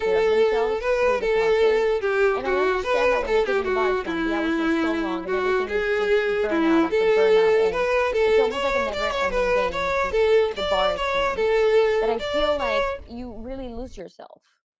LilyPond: \new Staff \with { instrumentName = "violin" } { \time 4/4 \tempo 4 = 148 a'2 b'4 a'4~ | a'4 g'4 fis'4 b'4 | a'8 g'8 fis'4 e'2~ | e'4 fis'4 gis'2 |
e'4 a'2 b'4 | a'4 cis''4 d''8 cis''8 b'4 | cis''4 a'4 d''4 cis''4 | a'2 d''4 cis''4 | }